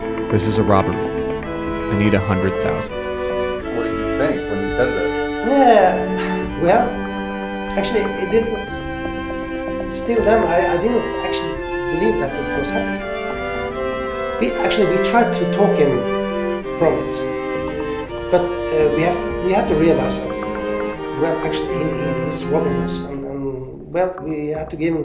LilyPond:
<<
  \new Staff \with { instrumentName = "violin" } { \time 4/4 \tempo 4 = 83 a'2 e''2 | d''4 e''4 fis''2 | a''4 g''2.~ | g''2 a''4 ais''4 |
a''4 g''4 f''4 e''4 | f''8 e''8 d''2 c''4~ | c''4 d''2 dis''4 | c''4 ais'4 c''4 gis'4 | }
  \new Staff \with { instrumentName = "violin" } { \time 4/4 e'2 b'4 c''4 | b'4 a'2.~ | a'4 b'2. | c''1~ |
c''4 d''2 c''4~ | c''2 b'4 g'4~ | g'8 a'8 ais'2.~ | ais'8 gis'8 g'2 f'4 | }
  \new Staff \with { instrumentName = "viola" } { \time 4/4 c'2 e'4 a'4 | fis'4 e'4 d'2~ | d'1 | e'2 f'4 g'4 |
f'4 d'4 g'2 | f'8 g'8 a'4 g'8 f'8 dis'4~ | dis'4 f'2 dis'4~ | dis'2 c'2 | }
  \new Staff \with { instrumentName = "cello" } { \time 4/4 a,4 a4 gis4 a4 | b4 cis'4 d'2 | fis4 g2. | c'2 f'4 e'4 |
f'4 b8 g8 a8 b8 c'8 b8 | a8 g8 f4 g4 c4 | c'4 ais4 gis4 g4 | gis4 dis4 e4 f4 | }
>>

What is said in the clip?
This is a robbery. I need a hundred thousand. What did you think when he said this? Yeah, well, actually, it didn't. Still, then I, I didn't actually believe that it was happening. We actually we tried to talk him from it, but uh, we have we had to realize that. Well, actually, he, he he's robbing us, and, and well, we had to give him